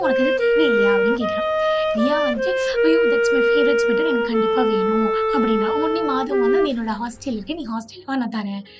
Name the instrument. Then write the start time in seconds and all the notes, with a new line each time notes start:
clarinet
0.00 C5
0.38 A#4
1.19 D#5
1.96 D5
2.36 C5
2.74 A#4
4.31 A4
6.29 G4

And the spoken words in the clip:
உனக்கு அது தேவையில்லையா? அப்படின்னு கேட்குறான் ரியா வந்துட்டு ஐயோ தட்ஸ் மை ஃபேவரட் ஸ்வெட்டர் எனக்கு கண்டிப்பாக வேணும். அப்படின்றா. உடனே மாதவ் வந்து அது என்னோட ஹாஸ்டல் இருக்கு. நீ ஹாஸ்டல் வா நான் தரேன்.